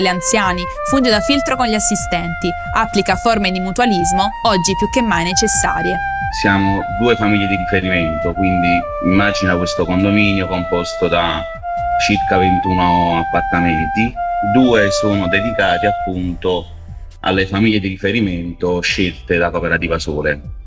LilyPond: \new Staff \with { instrumentName = "flute" } { \time 4/4 \tempo 4 = 119 c''4. d''8 e''4 f''4~ | f''2.~ f''8 g''8~ | g''8 ais''2 g''4.~ | g''8 a''4 f''2 e''8~ |
e''8 f''4 d''2 e''8~ | e''2. f''4 | g''4 a''4 g''2 | f''4 d''4 e''4 f''4 | }